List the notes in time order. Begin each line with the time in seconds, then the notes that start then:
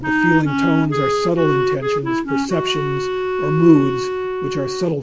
0.02 D#4
0.43 C#4
0.88 G#4
1.33 F#4
1.79 G#4
2.02 E4
2.24 C#4
2.47 F#4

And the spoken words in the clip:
the feeling tones are subtle intentions, perceptions, or moods, which are subtle